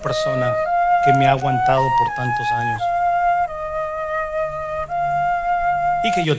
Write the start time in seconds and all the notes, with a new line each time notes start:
0.00 D#5
0.65 F5
1.39 F#5
1.75 A#5
2.07 G#5
2.79 F5
3.47 D#5
4.87 F5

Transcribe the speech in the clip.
persona que me ha aguantado por tantos años. Y que yo